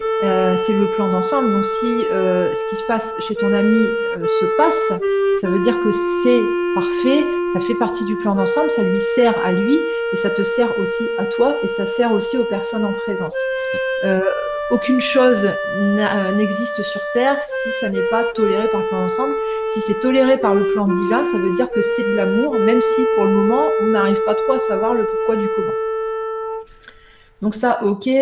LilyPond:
\new Staff \with { instrumentName = "clarinet" } { \time 4/4 \tempo 4 = 72 a'1 | ais'4 a'4 g'8 f'4.~ | f'2 ais'2~ | ais'1 |
c''4 d''2.~ | d''4 c''8 ais'8 a'2~ | a'8 g'8 f'4 ais'4 a'4~ | a'1 | }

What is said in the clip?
Euh, c'est le plan d'ensemble. Donc si ce qui se passe chez ton ami se passe, ça veut dire que c'est parfait, ça fait partie du plan d'ensemble, ça lui sert à lui et ça te sert aussi à toi et ça sert aussi aux personnes en présence. Euh, aucune chose euh, n'existe sur Terre si ça n'est pas toléré par le plan d'ensemble. Si c'est toléré par le plan divin, ça veut dire que c'est de l'amour, même si pour le moment, on n'arrive pas trop à savoir le pourquoi du comment. Donc ça, ok.